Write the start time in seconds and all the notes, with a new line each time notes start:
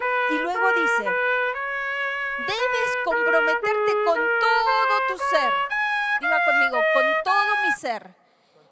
0.00 B4
0.54 A#4
1.04 B4
1.54 C#5
2.58 B4
3.10 A#4
3.62 G#4
4.14 A#4
4.65 C5
5.18 C#5
5.69 G#5
6.22 F5
6.72 D#5
7.25 G#5